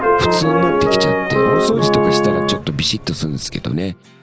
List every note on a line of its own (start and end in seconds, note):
0.00 0.21 A3
0.00 0.22 F4
0.00 0.19 F4
0.00 0.41 C5
0.19 0.43 F3
0.19 0.43 D#4
0.19 0.41 A4
0.41 0.65 A#3
0.41 1.29 C#4
0.41 0.82 F4
0.41 0.84 C#5
0.67 0.88 G#3
0.82 1.25 A#4
0.82 1.71 D#5
0.89 1.32 F#3
1.31 1.72 G#3
1.31 1.76 C4
1.31 1.52 G#4
1.52 1.71 F#4
1.71 2.58 C#3
1.71 2.62 G#3
1.71 2.57 F4
1.71 2.63 C#5